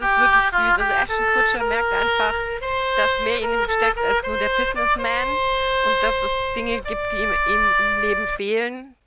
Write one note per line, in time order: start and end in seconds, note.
0.01 0.52 G4
0.52 0.78 F4
0.78 1.05 G4
1.09 1.58 A4
1.58 2.61 A#4
2.61 3.40 C5
3.41 3.67 A#4
3.67 3.94 A4
3.96 4.22 A#4
4.22 4.75 C5
4.75 4.97 D5
4.97 6.82 C5
6.84 8.39 D5